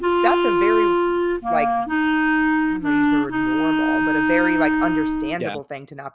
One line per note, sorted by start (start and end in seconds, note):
0.00 1.40 F4
1.41 1.86 A#3
1.86 2.79 D#4
2.80 3.26 D4
3.29 5.35 D#4